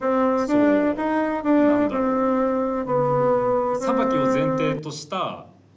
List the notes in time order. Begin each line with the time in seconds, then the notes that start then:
0.00 C4
0.47 D4
0.96 D#4
1.43 D4
1.90 C4
2.86 B3
3.79 C4